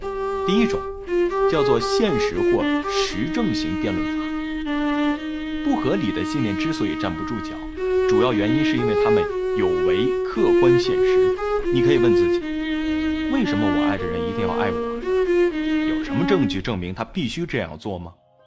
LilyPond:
\new Staff \with { instrumentName = "viola" } { \time 4/4 \tempo 4 = 116 g'2 f'8 g'8 gis'8 g'8 | gis'8 f'8 d'8 g'8 dis'2~ | dis'4 d'4 dis'2~ | dis'2. fis'4 |
dis'4 gis'4 fis'2 | f'4 fis'4 gis'8 f'4. | dis'2 d'4 ais4~ | ais4 fis'8 f'8 dis'4 cis'4 | }